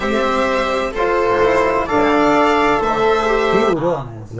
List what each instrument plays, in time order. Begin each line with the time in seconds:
0.00 bassoon C4, trombone G4, viola C5, violin E5
0.91 bassoon F4, trombone F4, viola A4, violin C5
1.42 bassoon E4
1.86 bassoon D4, trombone A4, viola D5, violin F5
2.80 bassoon A3, viola C5, violin E5
3.27 trombone G4